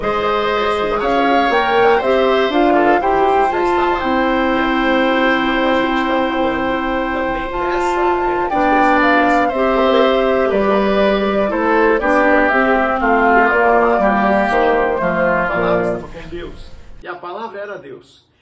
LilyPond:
<<
  \new Staff \with { instrumentName = "flute" } { \time 4/4 \tempo 4 = 120 dis''2 f''4 g''4 | e''4 f''4 g''4 a''4 | g''1~ | g''2. a''4~ |
a''4 g''4 f''4 e''4~ | e''4 d''2 c''4 | d''4 e''4 f''4 d''4~ | d''4 c''2 d''4 | }
  \new Staff \with { instrumentName = "oboe" } { \time 4/4 c''2 cis''2 | c''4. a'8 c''2~ | c''1~ | c''1~ |
c''4 d''2 c''4~ | c''4 b'2 a'4 | g'2 f'2 | g'2 f'2 | }
  \new Staff \with { instrumentName = "clarinet" } { \time 4/4 gis'2. ais'4 | g'4 f'4 g'4 f'4 | e'1~ | e'2. f'4~ |
f'4 d'2 g'4~ | g'2. e'4 | d'4 c'2 ais4~ | ais2 a4 f4 | }
  \new Staff \with { instrumentName = "bassoon" } { \time 4/4 gis2 cis'4 ais4 | c'4 d'4 e'4 f'4 | c'1~ | c'2. f'4~ |
f'4 b2 c'4~ | c'4 g2 a4 | b4 c'4 a4 ais4 | g4 dis4 f4 ais,4 | }
>>